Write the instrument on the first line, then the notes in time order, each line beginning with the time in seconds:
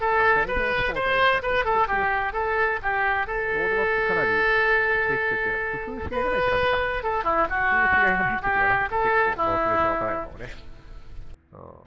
oboe
0.00 A4
0.47 B4
0.95 C5
1.42 B4
1.64 A4
1.87 G4
2.32 A4
2.82 G4
3.27 A4
6.11 B4
7.03 A4
7.23 E4
7.49 F#4
8.42 G4
8.91 A4
9.36 E4